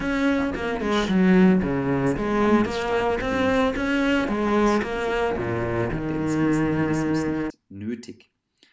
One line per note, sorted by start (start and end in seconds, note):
0.00 0.53 C#4
0.54 0.81 A#3
0.81 1.07 G#3
1.08 1.61 F#3
1.62 2.16 C#3
2.16 2.65 G#3
2.65 3.19 A#3
3.20 3.74 C4
3.76 4.28 C#4
4.28 4.81 G#3
4.82 5.36 A#3
5.36 5.90 A#2
5.90 7.50 D#3